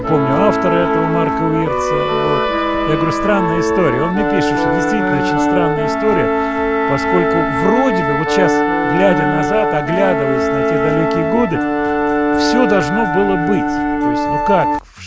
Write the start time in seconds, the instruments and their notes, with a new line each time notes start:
0.00 bassoon A2, clarinet C#4, oboe E4, flute A4
0.84 bassoon A3
1.62 bassoon B3, clarinet F#4, oboe B4, flute D5
2.06 bassoon A3
2.47 bassoon G#3, clarinet E4
3.29 bassoon A3, oboe A4, flute C#5
4.11 bassoon D3, clarinet D4, flute F#5
4.53 bassoon E3
4.97 bassoon F#3
5.33 bassoon D3
5.75 bassoon A3, clarinet C#4, flute E5
8.23 bassoon D3, clarinet D4, flute F#5
8.65 bassoon E3
9.06 bassoon F#3
9.45 bassoon D3
9.84 bassoon A3, flute E5
9.90 clarinet C#4
11.49 bassoon D3, clarinet D4, flute F#5
13.98 bassoon D4, flute A5